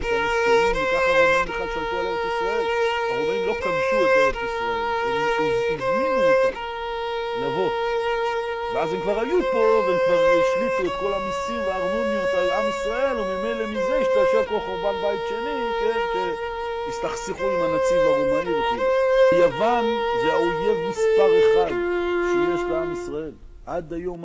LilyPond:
\new Staff \with { instrumentName = "violin" } { \time 4/4 \tempo 4 = 83 ais'4 c''4 ais'2~ | ais'4 c''4 ais'2 | c''4 ais'2.~ | ais'4 c''2 cis''4~ |
cis''2. c''4 | ais'1 | c''4. ais'8 c''4 ais'4~ | ais'4 a'4 f'2 | }